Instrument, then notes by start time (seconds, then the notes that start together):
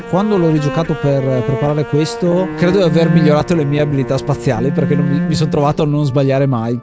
cello
0.00 A#3
0.56 C4
0.85 A#3
1.12 A3
1.69 A#3
2.26 D#3
2.83 F3
3.37 A#2
4.55 F3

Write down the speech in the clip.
Quando l'ho rigiocato per preparare questo credo di aver migliorato le mie abilità spaziali perché mi, mi sono trovato a non sbagliare mai.